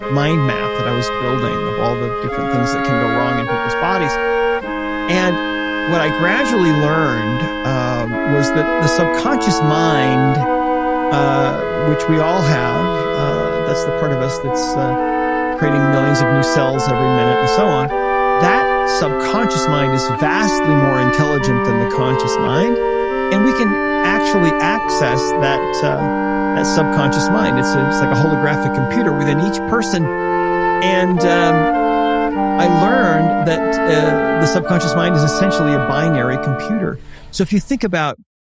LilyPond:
<<
  \new Staff \with { instrumentName = "flute" } { \time 4/4 \tempo 4 = 52 dis''2 f''4 g''4 | gis''2. e''4 | fis''2 e''2~ | e''8 fis''4 e''4 fis''4 g''8~ |
g''8 a''2 ais''4.~ | ais''8 a''2 g''4.~ | g''2 a''4 f''4 | g''8 f''8 e''4 d''2 | }
  \new Staff \with { instrumentName = "oboe" } { \time 4/4 c''2 cis''2 | c''2. gis'4 | cis''4 b'2.~ | b'4 a'8 g'4 c''4 d''8~ |
d''8 e''4 d''4. c''8 d''8~ | d''2 c''8 ais'4.~ | ais'2 a'4 d''8 c''8 | ais'4 a'8 g'8 fis'2 | }
  \new Staff \with { instrumentName = "clarinet" } { \time 4/4 gis'2. ais'4 | dis'2. e'4~ | e'4 dis'4 gis'2~ | gis'8 dis'4 e'4 a'4 g'8~ |
g'4. fis'4 g'4.~ | g'4. fis'4 d'4.~ | d'4 e'4 f'4 d'4~ | d'4 cis'4 a2 | }
  \new Staff \with { instrumentName = "bassoon" } { \time 4/4 gis2 cis'4 ais4 | gis2. cis'8 b8 | a4 b4 e2~ | e8 b4 c'8 b8 a4 b8~ |
b8 c'4 d'4 g8 a8 ais8 | c'8 d'4 d4 g4.~ | g2 f4 ais8 a8 | g4 a4 d2 | }
>>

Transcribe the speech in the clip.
mind map that I was building of all the different things that can go wrong in people's bodies. And what I gradually learned, um, was that the subconscious mind, uh, which we all have, uh, that's the part of us that's, uh, creating millions of new cells every minute and so on. That subconscious mind is vastly more intelligent than the conscious mind and we can actually access that uh, that subconscious mind. It's a, it's like a holographic computer within each person, and um, I learned that uh, the subconscious mind is essentially a binary computer. So if you think about